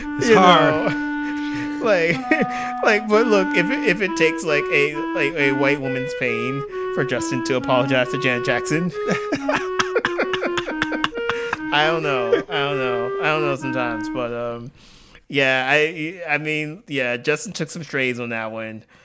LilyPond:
\new Staff \with { instrumentName = "clarinet" } { \time 4/4 \tempo 4 = 135 d'1~ | d'8. c'16 b2 d'4~ | d'4 e'4 fis'4 e'4 | d'4 b'4 gis'4 fis'4 |
e'4 cis'4 fis'2 | gis'4 cis'8 fis'4 f'8 fis'8 f'8 | dis'4 ais'4 dis'8 f'8 g'4 | gis'8 g'4. f'8 dis'4. | }